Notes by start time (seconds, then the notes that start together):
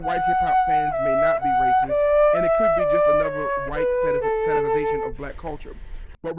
0.00 F#5
0.91 E5
1.39 F#5
1.87 D5
2.34 E5
2.79 D5
3.23 C#5
3.75 B4
4.21 A4